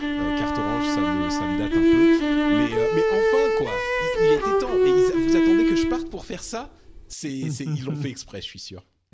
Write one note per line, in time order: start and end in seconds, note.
0.00 1.71 D4
1.71 2.19 E4
2.20 2.68 D4
2.71 3.66 A4
3.66 4.15 B4
4.15 4.39 A4
4.40 4.65 G4
4.68 5.12 F#4
5.12 6.10 E4